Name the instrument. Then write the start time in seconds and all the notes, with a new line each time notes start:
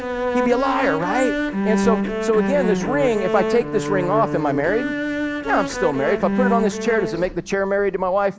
cello
0.00 B3
0.50 C#4
1.03 D4
1.52 G3
2.07 A3
2.35 G3
2.55 F#3
2.86 D3
3.11 A3
3.60 D3
4.67 D4
5.44 C#4
5.72 B3
5.94 A3
6.21 G3
6.71 A3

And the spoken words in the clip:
He'd be a liar, right? And so, so again, this ring, if I take this ring off, am I married? Yeah, I'm still married. If I put it on this chair, does it make the chair married to my wife?